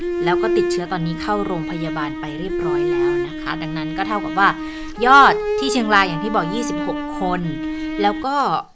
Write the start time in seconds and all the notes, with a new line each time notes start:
0.00 F4
0.85 D#4
2.48 F4
3.27 D#4
4.95 G#4
5.77 D4
7.42 D#4